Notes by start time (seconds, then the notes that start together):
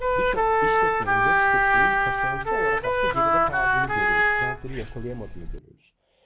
0.00 B4
0.35 A4
1.05 G4
2.45 A4
2.82 B4
3.14 E4
3.52 F#4
3.88 G#4